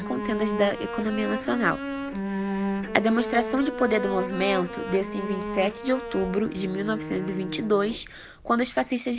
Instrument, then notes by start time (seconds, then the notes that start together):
cello
0.00 G#3
0.69 A#3
1.08 C4
1.44 C#4
2.12 G3
2.86 A3
3.59 B3
4.30 C4
4.66 A#3
4.99 G#3
5.71 A#3
6.45 D#3